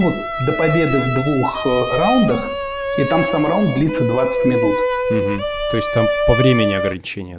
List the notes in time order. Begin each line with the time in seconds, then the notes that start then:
0.00 E5
1.54 D#5
2.29 C#5
3.87 B4
5.38 D5